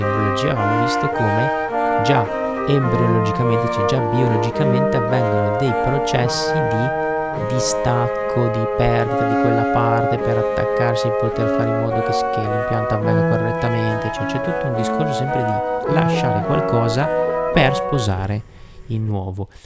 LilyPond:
<<
  \new Staff \with { instrumentName = "flute" } { \time 4/4 \tempo 4 = 106 dis''4 f''4 g''4 f''4 | dis''2 d''4 ais'4 | dis''4 f''2 g''4~ | g''4 dis''2. |
f''2 dis''2 | e''4 fis''4 dis''4 gis''4~ | gis''2 fis''2 | gis''8 fis''8 e''4 dis''4 cis''4 | }
  \new Staff \with { instrumentName = "horn" } { \time 4/4 c''4 ais'2.~ | ais'4 a'4 ais'4 f'4 | ais'4 c''4 ais'2~ | ais'4 c''2. |
cis''2 c''2 | cis''2 b'2~ | b'4 cis''2 b'4~ | b'4 ais'4 b'2 | }
  \new Staff \with { instrumentName = "trombone" } { \time 4/4 g'4 f'4 dis'4 d'4 | dis'8 g'8 f'2 d'4 | dis'2 d'4 dis'4~ | dis'2 gis'2~ |
gis'1~ | gis'4 fis'2 e'4~ | e'2. dis'4 | e'8 dis'8 cis'4 dis'8 e'8 fis'4 | }
  \new Staff \with { instrumentName = "double bass" } { \time 4/4 c'4 d'4 dis'4 ais4 | c'4 f4 ais4. gis8 | g4 gis4 ais4 dis4~ | dis4 gis2. |
cis'2 gis2 | cis'4 ais4 b4 e4 | e'8 dis'8 cis'8 b8 a4 b4 | e4 fis4 b4 fis4 | }
>>